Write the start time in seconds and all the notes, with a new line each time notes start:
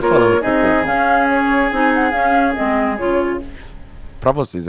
0.00 A#3 F4 A#4 C#5
0.40 C4 D#4 G#4 D#5
0.84 C#4 F5
1.29 C#5
1.70 C4 D#4 G#5
1.94 F#5
2.11 C#4 F5
2.54 G#3 C4 D#5
2.97 C#3 F4 C#5